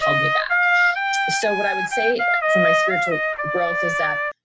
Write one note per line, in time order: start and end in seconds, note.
0.00 0.47 D#5
0.49 0.95 F5
0.95 1.42 G5
1.42 1.90 G#5
1.90 2.14 G5
2.18 2.41 F5
2.41 2.89 D#5
2.89 3.10 F5
3.10 3.34 D#5
3.37 4.32 D5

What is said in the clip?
held me back so what i would say for my spiritual growth is that